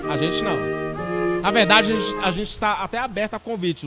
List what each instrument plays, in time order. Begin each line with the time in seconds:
0.00 tuba D#3, viola A#3 G4, trumpet D#5
0.94 tuba F3, viola F4 G#4, trumpet D5
1.43 tuba G3, viola D#4 A#4, trumpet D#5
1.64 tuba D#3
1.91 tuba G#3, trumpet C5
2.15 viola G#4